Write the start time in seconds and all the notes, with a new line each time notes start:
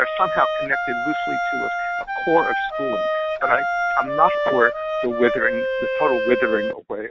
0.00 D#5
0.70 F5
2.06 G5
2.70 D#5
3.39 F5
4.06 D5
4.73 D#5
5.09 D5
5.38 C5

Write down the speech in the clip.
are somehow connected loosely to a, a core of schooling. But I, I'm not for the withering, the total withering away